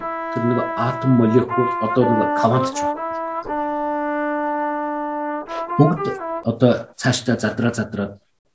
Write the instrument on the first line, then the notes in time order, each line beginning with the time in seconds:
trombone
0.00 E4
1.49 F4
2.00 D4
2.49 C4
2.73 D4
2.95 E4
3.47 D4
5.46 E4
5.69 F4
5.96 G4
6.19 E4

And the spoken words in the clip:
тэр нэг атом молекул одоо нэг квантч байна бүгд одоо цаашдаа задраа задраад